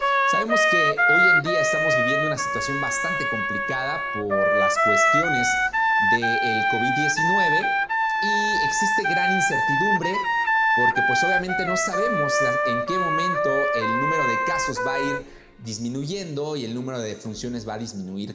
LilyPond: \new Staff \with { instrumentName = "trumpet" } { \time 4/4 \tempo 4 = 126 cis''4 dis''4 f''4 dis''4~ | dis''4 cis''2.~ | cis''4 d''4 e''4 fis''4 | a''4 g''2 a''4 |
g''8 a''2~ a''8 g''4 | a''4 ais''16 b''16 ais''8 a''4 g''4 | fis''8 e''8 d''2 cis''4 | d''4 c''2 b'4 | }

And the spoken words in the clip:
Sabemos que hoy en día estamos viviendo una situación bastante complicada por las cuestiones del COVID-19 y existe gran incertidumbre porque pues obviamente no sabemos en qué momento el número de casos va a ir disminuyendo y el número de defunciones va a disminuir.